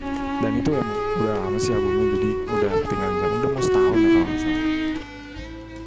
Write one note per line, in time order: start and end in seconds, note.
0.00 0.71 C#4
0.71 1.43 G#4
1.43 2.47 F#4
2.47 2.65 G#4
2.69 2.84 A4
2.84 3.55 G#4
3.57 3.93 F#4
3.93 4.25 E4
4.25 4.96 D#4